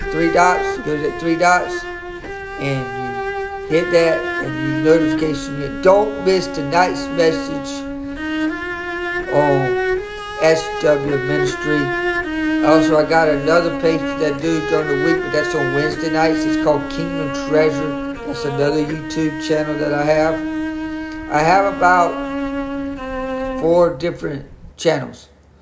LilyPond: \new Staff \with { instrumentName = "cello" } { \time 4/4 \tempo 4 = 81 g'4 f'2 g'4~ | g'4 f'4 dis'4 cis'4~ | cis'2. dis'8 f'8~ | f'8 fis'4 gis'4. fis'8 f'8~ |
f'8 dis'4 cis'2 gis'8 | fis'8 f'4 dis'4 cis'4.~ | cis'8 ais4 dis'2~ dis'8~ | dis'4 cis'2 c'4 | }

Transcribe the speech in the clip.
three dots. You go to that three dots. And you hit that and you notification me. Don't miss tonight's message on SW Ministry. Also, I got another page that I do during the week, but that's on Wednesday nights. It's called Kingdom Treasure. That's another YouTube channel that I have. I have about four different channels.